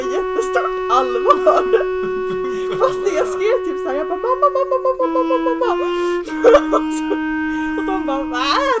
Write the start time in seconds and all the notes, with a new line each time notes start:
0.00 F#4
5.00 E4
5.61 F4
6.24 D#4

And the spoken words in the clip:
jättestort allvar. Fast jag skrek typ såhär, jag bara mamma, mamma, mamma, mamma, mamma. Och, så, och de bara, vad är